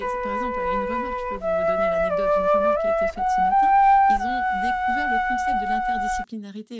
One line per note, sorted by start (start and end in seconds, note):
0.00 1.39 B4
1.40 2.10 E5
2.10 2.76 D5
2.76 3.11 E5
3.16 3.49 F#5
3.49 4.17 G5
4.17 6.24 F#5